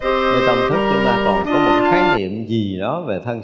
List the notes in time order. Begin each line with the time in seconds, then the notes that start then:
0.00 C4 G4 C5 D#5
0.70 G3 A#4 A#5
1.43 D4 F4 D#5 A5
1.84 F5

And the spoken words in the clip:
nơi tâm thức chúng ta còn có một cái khái niệm gì đó về thân